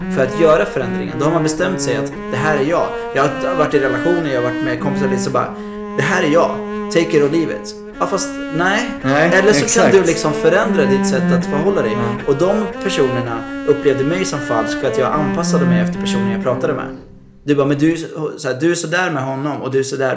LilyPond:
\new Staff \with { instrumentName = "cello" } { \time 4/4 \tempo 4 = 113 fis8 gis8 ais8 fis8 dis4 cis4 | gis4 ais4 c'4 d'4 | dis'4 g4 gis2~ | gis2. cis'4~ |
cis'4 c'4 ais4 a4 | g4 f8 g8 gis4 ais4 | c'4 cis'2 d'4 | a8 g8 f4 g4 c4 | }